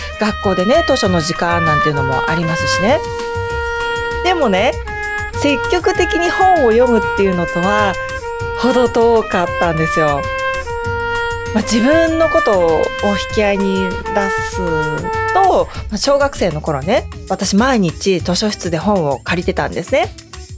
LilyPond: \new Staff \with { instrumentName = "oboe" } { \time 4/4 \tempo 4 = 124 dis''2. d''4 | ais'4 c''4 ais'2~ | ais'2 gis'4 ais'4 | gis'2 ais'4 c''4~ |
c''4 ais'2 dis''8 c''8 | d''4 c''4 ais'2 | c''4 d''4 c''2 | ais'4 a'4 ais'4 a'4 | }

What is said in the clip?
学校でね図書の時間なんていうのもありますしね。でもね積極的に本を読むっていうのとは程遠かったんですよ。まあ、自分のことを引き合いに出すと、まあ、小学生の頃ね私毎日図書室で本を借りてたんですね。